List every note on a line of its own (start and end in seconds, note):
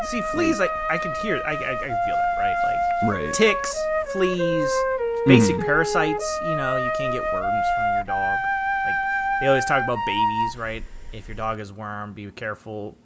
0.00 1.86 D#5
1.88 3.11 F5
3.11 3.73 C#5
3.73 4.04 D#5
4.05 4.36 C#5
4.37 4.97 C5
4.97 5.57 A#4
5.57 6.18 G#4
6.18 7.41 D#5
7.41 8.03 F5
8.07 9.93 G5
9.93 10.55 A#5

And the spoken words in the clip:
See, fleas, like I can hear, I, I, I can feel that, right? Like Right. ticks, fleas, basic Mm-hmm. parasites. You know, you can't get worms from your dog. Like they always talk about babies, right? If your dog has worm, be careful.